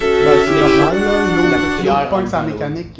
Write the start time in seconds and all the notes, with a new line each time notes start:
0.00 C#4 F#4 A4 E5
0.46 E4 G4
0.88 D4 F#4 F#5